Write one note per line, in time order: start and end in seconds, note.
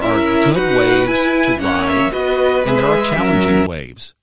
0.00 0.53 C#4
0.00 0.55 E4
0.00 0.53 A#4
0.00 0.54 E5
0.53 1.06 D#4
0.53 1.07 F#4
0.53 1.58 B4
0.53 1.07 F#5
1.07 1.57 E4
1.07 1.59 E4
1.07 1.59 G#5
1.57 2.11 A#3
1.57 2.10 C#4
1.57 2.11 C#5
1.57 1.86 F#5
1.86 2.12 E5
2.11 2.63 B3
2.11 2.64 F#4
2.11 3.16 B4
2.11 2.64 D#5
2.63 3.16 G#3
2.63 3.16 G#4
2.63 3.67 E5
3.16 3.67 F#3
3.16 3.67 C#4
3.16 3.67 A#4